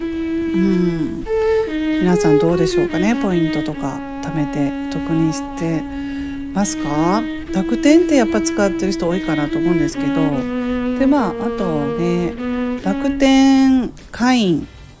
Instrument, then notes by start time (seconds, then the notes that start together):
viola
0.00 E4
1.26 A4
1.67 D#4
2.07 G#4
2.51 F#4
2.70 F4
2.88 D#4
3.11 C#4
3.29 D#4
3.73 C#4
6.60 D#4
7.48 E4
9.10 D#4
9.49 E4
9.94 C#4
10.32 B3
11.18 A#3
12.38 B3
12.83 C#4